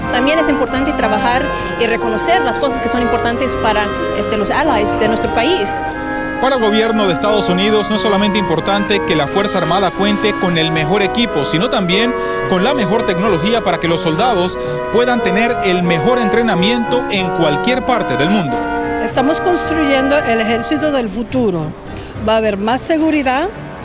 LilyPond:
<<
  \new Staff \with { instrumentName = "flute" } { \time 4/4 \tempo 4 = 91 c''4 f''8 g''8 gis''4 g''4 | f''4 dis''2 f''4 | g''4 gis''4 f''2 | ais''4 gis''2. |
fis''4 e''2 dis''4 | cis''2 dis''4 f''4 | fis''4 gis''4 fis''4 f''4~ | f''4 dis''2. | }
  \new Staff \with { instrumentName = "oboe" } { \time 4/4 g'4 c''2 ais'4 | cis''4 c''2 ais'4~ | ais'4 gis'2 cis''4~ | cis''4 c''8 cis''8 dis''4 cis''4~ |
cis''8 b'4. cis''4~ cis''16 b'8.~ | b'4 ais'4 b'2 | cis''4 b'4 ais'4 b'4 | ais'8 gis'8 g'2. | }
  \new Staff \with { instrumentName = "clarinet" } { \time 4/4 dis'8 d'8 c'4 f'2 | ais'8 gis'8 g'4 gis'4 f'4 | dis'2 cis'2 | fis'8 f'8 dis'4 gis'8 fis'8 e'4 |
fis'4 gis'4 fis'2 | gis'4 fis'2 gis'4 | fis'4. f'8 fis'4 dis'4 | d'4 ais2. | }
  \new Staff \with { instrumentName = "bassoon" } { \time 4/4 c'8 ais8 gis8 g8 f4 ais4~ | ais4 c'2 d'4 | dis'4 c'4 cis'8 c'8 ais8 gis8 | fis4 gis8 ais8 c'4 cis'4 |
dis'4 gis4 ais4 b4 | e4 fis4 b4 ais8 gis8 | ais4 b8 cis'8 fis4 gis4 | ais4 dis2. | }
>>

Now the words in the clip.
También es importante trabajar y reconocer las cosas que son importantes para este, los allies de nuestro país. Para el gobierno de Estados Unidos no es solamente importante que la Fuerza Armada cuente con el mejor equipo, sino también con la mejor tecnología para que los soldados puedan tener el mejor entrenamiento en cualquier parte del mundo. Estamos construyendo el ejército del futuro. Va a haber más seguridad,